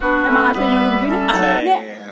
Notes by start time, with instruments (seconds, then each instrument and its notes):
0.00 bassoon B3, clarinet D4, oboe F#4, flute B4
0.25 bassoon A3, clarinet C#4
0.52 bassoon G3, clarinet B3, oboe B4, flute E5
1.05 clarinet C#4, oboe A4
1.33 bassoon F#3, clarinet D#4, flute F#5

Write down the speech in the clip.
Emang aslinya lu begini? Ah, iya, Nek, iya.